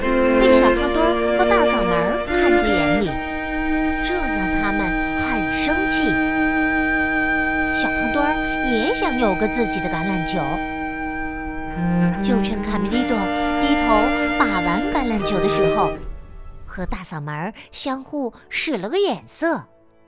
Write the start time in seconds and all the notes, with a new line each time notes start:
0.00 A3 C4 F4 C5
0.74 A#3 D5
2.26 D4 F4 A#4 F5
2.66 A#3 D4
3.04 D#4 G5
4.55 D#3
11.76 F3
12.14 G3
12.55 G#3
12.90 A#3 D4 F5
15.18 D#3 G4 D#5